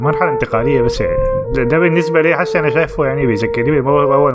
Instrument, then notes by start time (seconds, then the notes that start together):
horn
0.01 A4
0.50 A#4
0.96 C5
1.44 A#4
2.39 A4
2.89 A#4
3.84 C5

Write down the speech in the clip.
مرحلة انتقالية بس يعني. ده, بالنسبة لي حسي أنا شايفه يعني بيذكرني اول